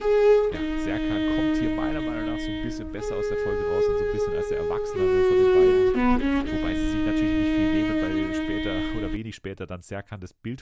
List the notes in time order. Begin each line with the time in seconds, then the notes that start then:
0.00 G#4
0.53 D#4
2.97 G#4
4.95 F#4
5.94 B3
6.20 C#4
6.45 D#4